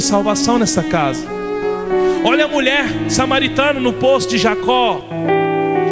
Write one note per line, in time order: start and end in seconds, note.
0.00 0.62 C#4
0.62 1.24 D#4
1.26 1.86 G#4
1.86 2.15 F#4
2.15 2.46 E4
2.48 3.73 D#4
3.76 5.01 F#4